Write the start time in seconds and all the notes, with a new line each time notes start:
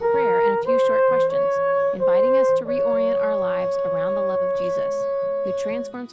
0.00 A#4
0.65 C5
1.29 C#5
1.98 C5
2.65 C#5